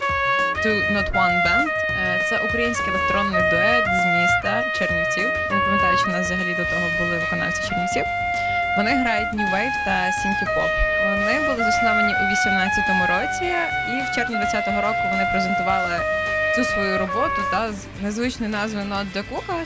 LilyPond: \new Staff \with { instrumentName = "trumpet" } { \time 4/4 \tempo 4 = 109 cis''4 dis''4 f''4 dis''4~ | dis''4 cis''4 dis''4 f''4 | dis''2 cis''4 dis''4~ | dis''2 f''2~ |
f''4 gis''2 dis''4~ | dis''4 f''4 fis''4 gis''4 | fis''2 f''2~ | f''4 dis''2 cis''4 | }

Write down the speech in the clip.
Two Not One Band. Це український електронний дует з міста Чернівців. Я не пам'ятаю, чи в нас взагалі до того були виконавці Чернівців. Вони грають New Wave та Pop. Вони були засновані у 18-му році, і в червні 20-го року вони презентували цю свою роботу та з незвичною назвою Not the Kuka.